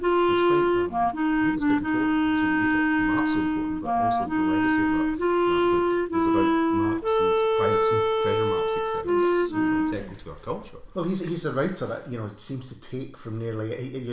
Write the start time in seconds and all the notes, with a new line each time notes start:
0.00 F4
0.89 A#3
1.13 D#4
1.57 D4
1.81 D#4
3.83 A#3
4.26 D#4
5.17 F4
6.09 E4
7.01 A4
9.04 F4
9.48 D#4